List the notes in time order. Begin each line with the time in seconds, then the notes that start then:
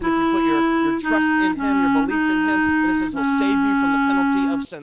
0.01 E4
1.02 D#4
1.56 C#4
2.07 D#4
3.11 C#4